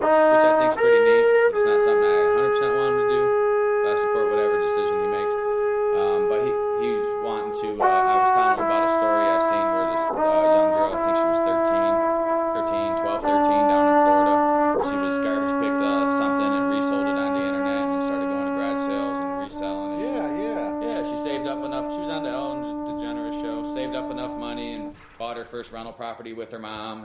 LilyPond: \new Staff \with { instrumentName = "trombone" } { \time 4/4 \tempo 4 = 77 dis'4 ais'4 gis'2~ | gis'1~ | gis'2 fis'4 e'4~ | e'4 dis'4 e'2~ |
e'4 d'2 cis'4~ | cis'1~ | cis'4 d'2.~ | d'1 | }